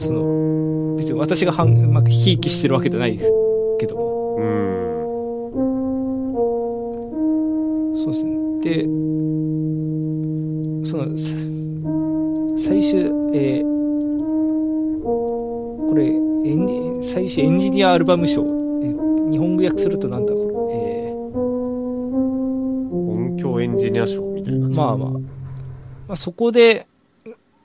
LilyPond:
\new Staff \with { instrumentName = "tuba" } { \time 4/4 \tempo 4 = 76 dis2 ais,4 f4 | a4 ais2 c'4 | ais4 dis'2 dis4~ | dis2. dis'4 |
d'2 dis'4 ais4 | dis'4 b4 c'4 d'4 | dis'4 g8 gis8 ais4 b4 | c'4 f4 g4 c4 | }